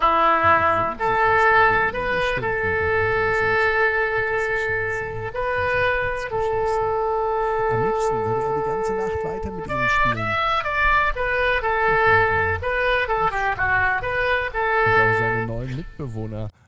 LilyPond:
\new Staff \with { instrumentName = "oboe" } { \time 4/4 \tempo 4 = 124 e'2 a'2 | b'4 a'2.~ | a'2. b'4~ | b'4 a'2.~ |
a'1 | d''4 e''4 d''4 b'4 | a'2 b'4 a'8 g'8 | fis'4 b'4 a'2 | }